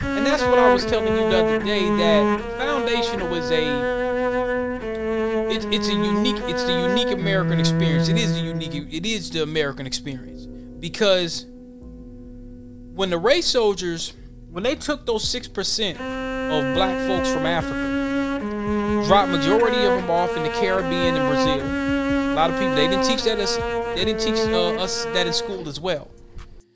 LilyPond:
\new Staff \with { instrumentName = "cello" } { \time 4/4 \tempo 4 = 75 cis'8 b8 a4 gis4 ais4 | b2 a4 gis4 | b4 e2 b4~ | b1~ |
b1 | c'2 cis'4 gis4 | cis'8 b8 ais4 c'4 cis'4 | c'4 ais4 a4 ais4 | }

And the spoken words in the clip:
and that's what I was telling you the other day that the foundational was a it's it's a unique it's the unique American experience. It is the unique it is the American experience because when the race soldiers when they took those six percent of black folks from Africa, dropped majority of them off in the Caribbean and Brazil. A lot of people they didn't teach that us they didn't teach uh, us that in school as well